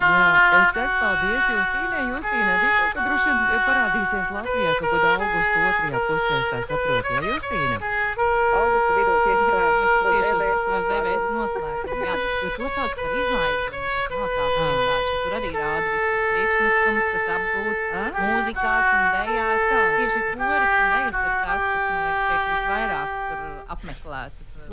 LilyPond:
\new Staff \with { instrumentName = "oboe" } { \time 4/4 \tempo 4 = 81 f'4 fis'2 gis'4 | fis'2 b'8 ais'8 gis'4 | ais'4 b'8 cis''16 dis''16 cis''8 gis'8 ais'4~ | ais'1 |
b'4 cis''8 b'4 cis''8 b'4~ | b'4 a'2.~ | a'8 g'8 fis'4 a'4. g'8~ | g'8 fis'8 g'2. | }